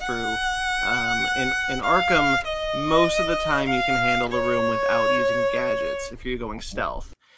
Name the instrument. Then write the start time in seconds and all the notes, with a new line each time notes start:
violin
0.00 F#5
1.83 F5
2.44 D#5
3.66 F5
4.31 C#5